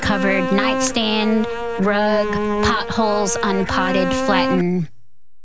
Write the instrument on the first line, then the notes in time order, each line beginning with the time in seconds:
cello
0.00 C4
0.90 A#3
1.83 G#3
2.74 A#3
3.67 C4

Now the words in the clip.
covered nightstand, rug, potholes unpotted, flattened,